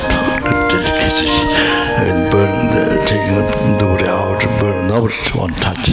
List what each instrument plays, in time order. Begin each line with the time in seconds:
0.00 tuba C4, trombone D#4, horn C5, trumpet G#5
0.41 tuba D4, trombone F4, horn A#4, trumpet F5
0.82 trombone D#4, tuba D#4, trumpet G5
1.24 tuba D4, trombone F4, trumpet A#5
1.45 trombone D#4
1.64 trombone F4, trumpet G#5
1.84 tuba A#3, trombone D4
2.05 trombone D#4, tuba D#4, trumpet G5
2.89 tuba G3, trumpet A#5
3.29 tuba G#3, horn C5, trumpet G#5